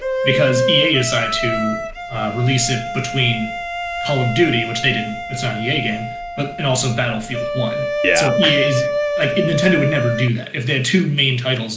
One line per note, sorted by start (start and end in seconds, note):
0.00 0.93 C5
0.93 1.91 E5
1.94 7.33 F5
7.33 10.28 D5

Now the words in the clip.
because EA decided to uh, release it between Call of Duty, which they didn't. It's not an EA game, but and also Battlefield One. Yeah. So EA is like Nintendo would never do that if they had two main titles